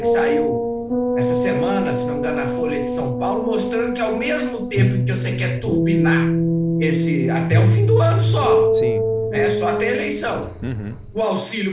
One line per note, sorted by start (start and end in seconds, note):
0.00 0.89 A#3
0.89 4.75 B3
4.76 5.67 B2
5.68 7.50 E3
7.50 8.40 A2
8.42 9.31 A3
9.31 10.22 G#3